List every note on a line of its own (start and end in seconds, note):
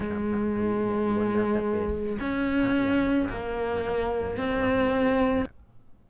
0.00 2.18 G#3
2.20 3.29 C#4
3.30 4.37 A#3
4.37 5.45 C4